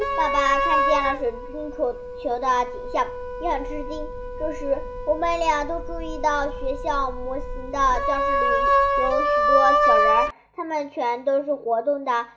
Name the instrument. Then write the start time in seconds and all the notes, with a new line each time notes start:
viola
0.00 C#5
1.17 B4
7.94 C#5
9.10 D5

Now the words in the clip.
爸爸看见了水晶球球的景象，也很吃惊。这时，我们俩都注意到学校模型的教室里有许多小人儿，他们全都是活动的。